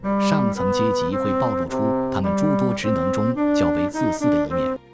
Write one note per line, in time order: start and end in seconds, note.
0.03 0.55 G3
0.55 1.11 B3
1.11 1.67 C4
1.68 2.22 C3
2.22 2.78 G3
2.83 3.35 C4
3.35 3.91 D4
3.93 4.20 D#4
4.20 4.48 D4
4.49 4.76 C4